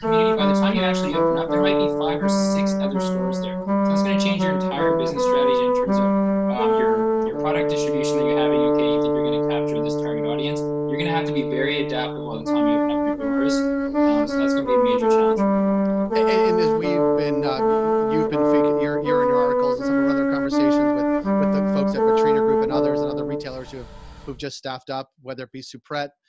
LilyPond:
\new Staff \with { instrumentName = "bassoon" } { \time 4/4 \tempo 4 = 82 a8 g8 fis8 e8 d4 g4 | fis4 g4 fis8 e8 b4 | g4 a4 d2~ | d1~ |
d4 d'4 cis'4 d'8 cis'8 | b8 a8 g4 a4 d4 | a4 d4 b4 cis'4 | d'4 g4 a4 d4 | }